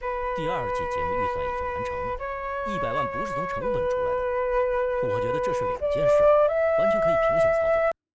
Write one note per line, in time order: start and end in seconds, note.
0.01 2.18 B4
2.19 3.61 C#5
3.61 5.78 B4
5.80 6.48 D5
6.48 7.92 E5